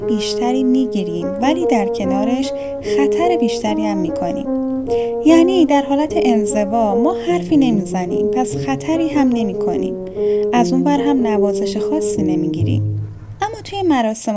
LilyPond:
\new Staff \with { instrumentName = "tuba" } { \time 4/4 \tempo 4 = 148 gis2. cis'8 c'8 | ais4 c'4 cis'4 gis4 | ais4 dis'4 cis'4 c'4 | ais4 c'4 cis'4 gis4 |
cis'4 ais4 f8 dis8 f8 fis8 | gis4 cis4 cis'8 c'8 ais8 gis8 | fis4 gis4 f4 ais8 gis8 | g4 gis4 dis4 gis,4 | }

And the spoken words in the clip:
بیشتری می‌گیریم ولی در کنارش خطر بیشتری هم می‌کنیم. یعنی در حالت انزوا ما حرفی نمی‌زنیم پس خطری هم نمی کنیم. از اون بر هم نوازش خاصی نمی‌گیریم. اما توی مراسم